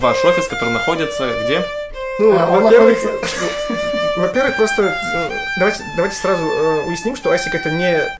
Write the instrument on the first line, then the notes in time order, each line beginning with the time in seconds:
violin
0.00 C5
0.49 F5
0.94 D5
1.94 C5
3.37 D5
4.34 G5
4.81 F5
5.29 G5
5.79 A5
7.22 G5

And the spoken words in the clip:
ваш офис, который находится где? Ну, А, во-первых, находится- во-первых, просто э, давайте, давайте сразу э, уясним, что ASIC это не,